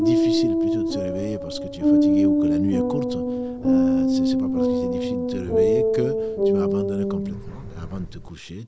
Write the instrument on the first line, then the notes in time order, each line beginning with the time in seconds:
tuba
0.00 E4
0.89 C#4
1.80 D4
2.71 B3
3.63 C4
4.55 B3
5.49 A3
6.36 G3